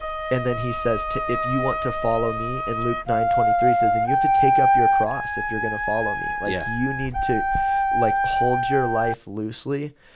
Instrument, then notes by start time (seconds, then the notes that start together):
flute
0.00 D#5
3.05 F5
4.06 G5
5.04 G#5
7.12 G5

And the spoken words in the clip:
And then he says, "If you want to follow me," in Luke nine twenty three says, "And you have to take up your cross if you're going to follow me. Like Yeah. you need to, like, hold your life loosely."